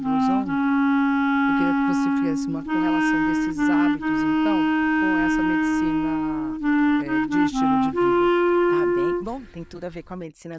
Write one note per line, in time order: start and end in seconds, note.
0.00 0.44 C4
0.44 2.63 C#4
2.65 3.53 D#4
3.54 3.98 D4
3.98 6.59 D#4
6.59 7.03 D4
7.04 7.26 D#4
7.27 7.49 D4
7.49 7.92 C4
7.92 9.24 F4